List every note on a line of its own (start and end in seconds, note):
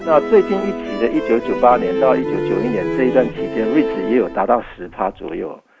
0.00 1.13 G#3
0.00 1.12 B3
0.00 1.65 E4
0.00 0.83 E5
0.85 1.12 D5
1.12 1.39 A3
1.12 1.41 A3
1.12 1.39 C5
1.39 1.66 G3
1.39 1.68 B3
1.39 1.67 B4
1.66 1.93 F3
1.66 2.22 C4
1.66 2.23 A4
1.66 2.78 A4
1.94 2.21 E3
2.21 2.76 D3
2.21 2.77 F4
2.21 3.33 B4
2.77 3.32 E3
2.77 3.06 E4
2.77 3.33 G#4
3.06 3.33 D4
3.33 4.44 A3
3.33 4.44 C4
3.33 4.45 E4
3.33 4.46 A4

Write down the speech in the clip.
那最近一起的一九九八年到一九九一年这一段期间，瑞子也有达到十趴左右，